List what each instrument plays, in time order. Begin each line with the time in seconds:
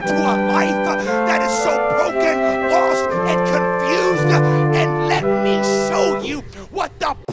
0.00 double bass G3, saxophone D4, flute B4, trumpet G5
1.05 double bass A3, saxophone A4, flute C5, trumpet F5
1.55 double bass B3, flute D5
2.07 double bass C4, saxophone G4, trumpet E5, flute E5
2.61 flute C5
3.10 double bass F3, saxophone A4, trumpet D5
4.14 double bass D3, saxophone F4, flute B4
4.68 flute A4
5.18 double bass G3, saxophone G4, flute B4, trumpet E5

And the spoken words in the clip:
to a life that is so broken, lost, and confused, and let me show you what the the